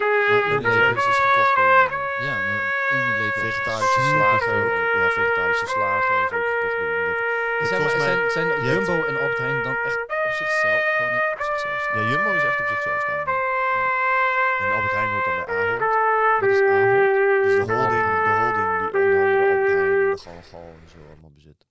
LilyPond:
\new Staff \with { instrumentName = "trumpet" } { \time 4/4 \tempo 4 = 95 gis'4 ais'8 cis''4 c''8 cis''4~ | cis''2 c''4 ais'4~ | ais'4 c''4 ais'2~ | ais'1 |
dis''2 d''2~ | d''4 c''2.~ | c''8 ais'8 a'4 g'2 | a'2 g'2 | }